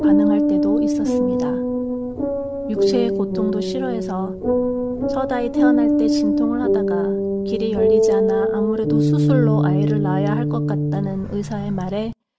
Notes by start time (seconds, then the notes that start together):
0.00 D4
1.05 B3
2.19 C#4
2.75 G3
3.30 F#3
4.43 B3
5.01 C#4
5.53 D4
6.63 G3
7.75 A3
8.83 D3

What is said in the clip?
반응할 때도 있었습니다. 육체의 고통도 싫어해서 첫 아이 태어날 때 진통을 하다가 길이 열리지 않아 아무래도 수술로 아이를 낳아야 할것 같다는 의사의 말에